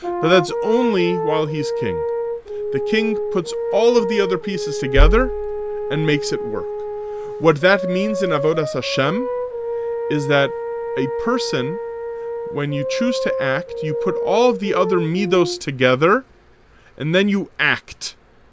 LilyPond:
\new Staff \with { instrumentName = "horn" } { \time 4/4 \tempo 4 = 123 f'4 ais'4 a'4 ais'4~ | ais'4 gis'2 ais'4~ | ais'4 gis'2.~ | gis'2.~ gis'8 cis''8~ |
cis''4. dis''8 cis''8 b'4 ais'8~ | ais'1~ | ais'2 c''2 | ais'2 a'4 f'4 | }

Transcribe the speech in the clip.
But that's only while he's king. The king puts all of the other pieces together and makes it work. What that means in Avodas Hashem is that a person, when you choose to act, you put all of the other midos together and then you act